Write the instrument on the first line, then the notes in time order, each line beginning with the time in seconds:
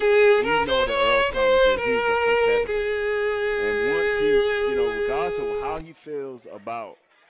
violin
0.00 G#4
0.43 A#4
0.66 C5
0.87 C#5
1.33 C5
1.76 A#4
2.66 G#4